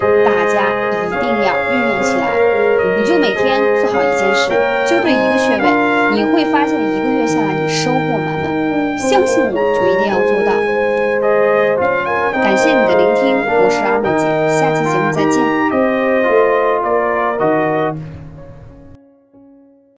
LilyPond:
<<
  \new Staff \with { instrumentName = "trumpet" } { \time 4/4 \tempo 4 = 107 dis''2 f''2~ | f''4 dis''2 f''4 | g''4 gis''4 f''4 g''4~ | g''1~ |
g''4 ais''4 gis''2 | dis''4 f''8 gis''8 g''4 f''4~ | f''4 g''2 ais''4 | dis''2 d''4 dis''4 | }
  \new Staff \with { instrumentName = "horn" } { \time 4/4 c''2 cis''2~ | cis''2 c''4 cis''4~ | cis''4 c''4 ais'2~ | ais'1 |
c''4 cis''4 c''8 ais'8 c''4~ | c''4. ais'8 c''2 | ais'1 | c''2 ais'2 | }
  \new Staff \with { instrumentName = "trombone" } { \time 4/4 gis'1 | ais'2 gis'2 | ais'4 dis'4 f'4 dis'4~ | dis'1~ |
dis'1 | gis'4 f'4 dis'2 | d'4 dis'4. f'8 g'4~ | g'4 f'2 fis'4 | }
  \new Staff \with { instrumentName = "tuba" } { \time 4/4 gis2 cis'4. c'8 | ais8 gis8 fis4 gis4 cis'4 | ais4 c'4 d'4 dis'4~ | dis'4 dis2 dis'8 d'8 |
c'8 ais8 gis8 g8 gis2~ | gis4 cis'4 c'8 ais8 gis4 | ais4 dis2 dis'4 | c'4 a4 ais4 dis4 | }
>>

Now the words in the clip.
大家一定要运用起来。你就每天做好一件事，就对一个穴位，你会发现一个月下来你收获满满。相信我，就一定要做到。感谢你的聆听，我是二妹姐，下期节目再见。